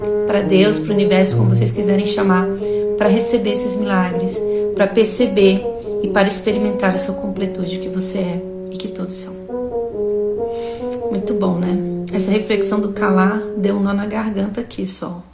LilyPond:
\new Staff \with { instrumentName = "tuba" } { \time 4/4 \tempo 4 = 139 gis4 dis4 gis4 ais,4 | gis4 g4 gis4 ais4 | b4. ais8 gis4 fis4 | cis'8 b8 ais8 gis8 fis4 b4 |
cis'4 fis2.~ | fis2 b8 ais8 gis4 | ais4 b8 ais8 gis8 fis8 f4 | fis4 g4 gis2 | }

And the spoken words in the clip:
para Deus, para o universo, como vocês quiserem chamar, para receber esses milagres, para perceber e para experimentar essa completude que você é e que todos são. Muito bom, né? Essa reflexão do calar deu um nó na garganta aqui, Sol.